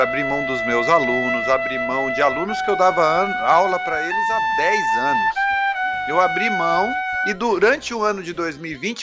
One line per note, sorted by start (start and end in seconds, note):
0.00 2.47 E5
2.47 4.09 F#5
4.09 5.33 A5
5.35 5.74 G5
5.74 7.38 F#5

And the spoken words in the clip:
abri mão dos meus alunos, abri mão de alunos que eu dava aula para eles há 10 anos. Eu abri mão e durante o ano de 2020